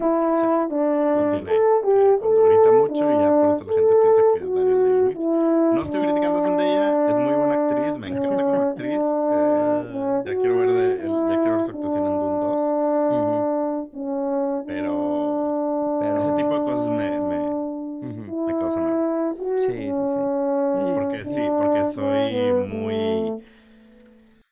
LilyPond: \new Staff \with { instrumentName = "horn" } { \time 4/4 \tempo 4 = 82 e'4 d'4 a'8 g'8 a'4 | d'4 a'4 fis'4 e'4 | d'2. cis'4 | d'4. cis'8 fis'4 e'4 |
d'2. cis'4 | d'1~ | d'4 e'4. fis'8 cis'4~ | cis'4 d'4 cis'8 b8 a4 | }